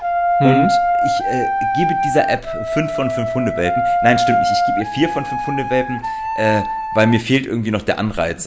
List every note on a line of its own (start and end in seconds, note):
0.00 1.18 F5
1.18 2.38 G5
2.43 3.62 E5
3.62 4.80 F5
4.80 6.00 G#5
6.01 7.21 A5